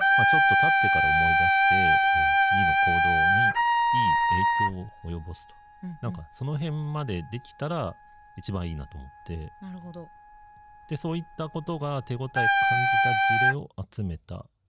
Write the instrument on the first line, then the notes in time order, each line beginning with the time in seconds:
trumpet
0.00 G5
3.54 A#5
4.71 G#5
12.35 G5